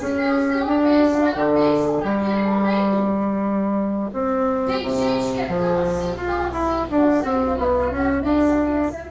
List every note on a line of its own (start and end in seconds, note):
0.00 0.66 C#4
0.66 1.35 D4
1.35 2.03 D3
2.03 4.10 G3
4.12 4.81 C4
4.82 5.48 C3
5.48 6.16 F3
6.16 6.50 F4
6.52 6.87 E4
6.90 7.24 D4
7.24 7.58 C4
7.58 7.91 B3
7.91 8.23 C#4
8.23 8.92 D4